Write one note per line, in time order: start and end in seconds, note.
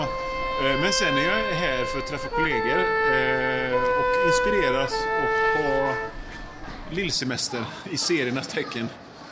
0.00 2.30 C5
2.31 2.46 A#4
2.50 3.70 A4
3.70 4.90 B4
4.90 6.13 A4